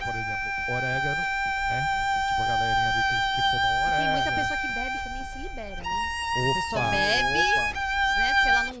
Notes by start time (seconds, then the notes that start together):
0.00 G5
5.83 A#5
6.76 G#5
7.74 G5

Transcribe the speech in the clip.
por exemplo, orégano, né? Tipo a galerinha ali que, que fumou um E orégano. tem muita pessoa que bebe também e se libera, né? Opa. A pessoa bebe, Opa. Né? Se ela não